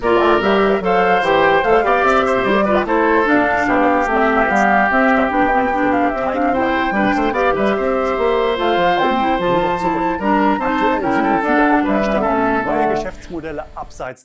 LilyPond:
<<
  \new Staff \with { instrumentName = "flute" } { \time 4/4 \tempo 4 = 147 d''4 e''4 f''4 g''4 | f''4 e''4 d''4 c''4 | f''2 e''4 f''4 | e''4 g''4. f''8 e''8 f''8 |
g''2 f''8 e''4.~ | e''4 f''4 g''4 a''4~ | a''4 ais''4 a''4 g''4 | fis''4 e''2 fis''4 | }
  \new Staff \with { instrumentName = "oboe" } { \time 4/4 ais'2 c''2~ | c''8 d''4 c''4 b'8 a'4~ | a'4 g'2.~ | g'1 |
c''4 b'8 c''8 d''8 b'8 c''4~ | c''1~ | c''4 ais'4 c''4 ais'8 a'8~ | a'4 b'4 a'2 | }
  \new Staff \with { instrumentName = "clarinet" } { \time 4/4 f'4 g'4 a'4 g'4 | a'8 g'2 f'8 e'4 | d'2 c'4 b4 | c'4 d'8 c'8 d'4 c'8 d'8 |
e'4 d'4 g'2~ | g'4 f'4. e'8 f'4 | e'4 d'4 dis'4 e'4 | d'4. cis'16 b16 cis'4 a4 | }
  \new Staff \with { instrumentName = "bassoon" } { \time 4/4 ais8 a8 g4 fis4 e4 | a8 b8 c'4 g4 a4 | d'4 b4 a4 g4 | c'4 b2 c'4~ |
c'4 g8 a8 b8 g8 c'4 | ais4 a8 f8 c'4 f4~ | f4 g4 c'4 cis'4 | d'4 g4 a4 d4 | }
>>